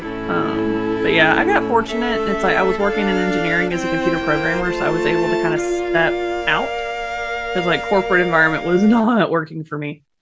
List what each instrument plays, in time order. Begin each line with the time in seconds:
0.00 cello A2, viola C#4, violin E4 A4
1.87 cello A3, violin A4 E5
2.78 viola D4, cello D4, violin F5
3.69 cello C4, viola E4, violin C5 G5
4.19 cello A#3
4.63 cello A3, viola F4, violin A5
5.55 cello A#3, violin D5 F5
6.46 viola A#4